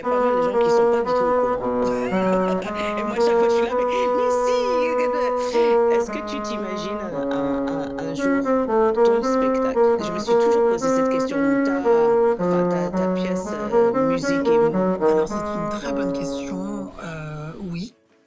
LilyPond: \new Staff \with { instrumentName = "bassoon" } { \time 4/4 \tempo 4 = 114 b4 ais4 b4 b,4 | fis4 gis4 ais4 b4~ | b2~ b8 ais4 gis8~ | gis4. cis2 cis'8 |
c'8 a8 ais8 c'4 ais8 gis8 ais8~ | ais8 c'4 cis'4 ais4 f8~ | f8 fis4 gis8 ais8 c'8 cis'8 ais8 | fis8 dis8 gis4 cis2 | }